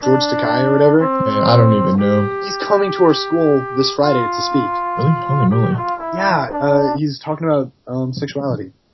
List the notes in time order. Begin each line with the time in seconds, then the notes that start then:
0.01 D4
0.99 C4
1.97 G4
4.02 F4
5.50 G4
5.77 F4
5.99 E4
6.51 D4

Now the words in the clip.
George Takai or whatever. Man, I don't even know. He's coming to our school this Friday to speak. Really? Holy moly. Yeah, uh, he's talking about um, sexuality.